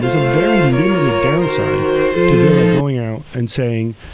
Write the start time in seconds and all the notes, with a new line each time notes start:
0.00 A3 F4 C5 F5
0.70 A#3 A#4 C#5
1.40 D#3 C5
1.46 F#4
2.14 F3 F4 A4
2.48 D#4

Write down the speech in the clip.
there's a very limited downside to Villa going out and saying,